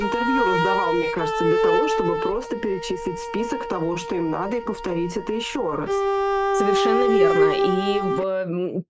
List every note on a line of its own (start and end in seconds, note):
0.00 1.16 A#4
1.18 2.33 A4
2.33 5.86 A#4
5.86 8.21 G4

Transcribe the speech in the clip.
интервью раздавал, мне кажется, для того, чтобы просто перечислить список того, что им надо, и повторить это еще раз. Совершенно верно. И